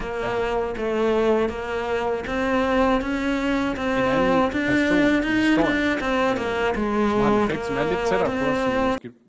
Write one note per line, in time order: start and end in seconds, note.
0.00 0.75 A#3
0.77 1.49 A3
1.49 2.24 A#3
2.26 3.01 C4
3.01 3.76 C#4
3.76 4.51 C4
4.52 5.22 D4
5.22 5.60 D#4
5.61 5.99 D4
6.00 6.36 C4
6.36 6.74 A#3
6.75 7.50 G#3
7.50 8.25 A#3
8.26 8.98 C4